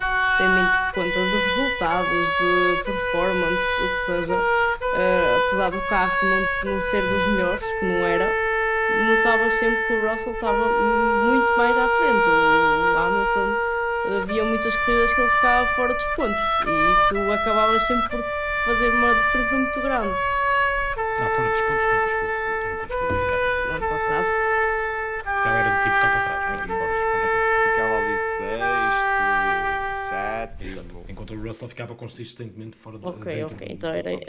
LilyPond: \new Staff \with { instrumentName = "oboe" } { \time 4/4 \tempo 4 = 63 fis'4 b'4 cis''4 b'4~ | b'8 ais'8 b'4 cis''4 b'4 | a'2. ais'4~ | ais'2. d''4~ |
d''4 e''8 d''8 e''4 d''4~ | d''4 cis''4 a'2 | b'4 a'4. g'4. | a'2 g'2 | }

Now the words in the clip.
tendo em conta de resultados, de performance, o que seja, eh, apesar do carro não, não ser dos melhores, que não era, notava sempre que o Russell estava muito mais à frente. O Hamilton havia muitas corridas que ele ficava fora dos pontos e isso acabava sempre por fazer uma diferença muito grande. Não, fora dos pontos nunca chegou nunca chegou a ficar. Ano passado. Ficava era tipo cá para trás, mas fora dos pontos não ficava. Ficava ali sexto, sétimo. Exato. Enquanto o Russell ficava consistentemente fora do Ok, dentro ok, do- então era.